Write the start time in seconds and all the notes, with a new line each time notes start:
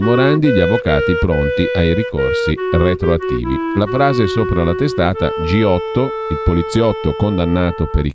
0.00 F#4
0.43 B4
0.84 A#4
1.28 B4
2.14 A#4
2.54 F#4
2.99 G4
3.17 F#4
3.40 E4
3.83 F#4
5.12 A4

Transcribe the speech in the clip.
Morandi gli avvocati pronti ai ricorsi retroattivi. La frase sopra la testata G8, il poliziotto condannato per i